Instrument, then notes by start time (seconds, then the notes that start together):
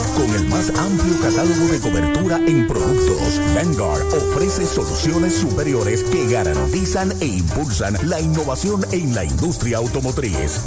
viola
0.00 D#4
0.90 E4
1.81 D4
2.24 E4
2.71 F#4
3.18 D4
3.63 G4
5.02 E4
5.45 F#4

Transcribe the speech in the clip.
Con el más amplio catálogo de cobertura en productos, Vanguard ofrece soluciones superiores que garantizan e impulsan la innovación en la industria automotriz.